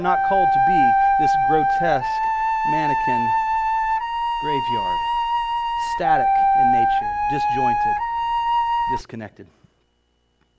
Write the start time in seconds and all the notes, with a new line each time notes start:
0.00 G5
2.00 A5
4.00 A#5
6.01 G5
7.00 G#5
7.98 A#5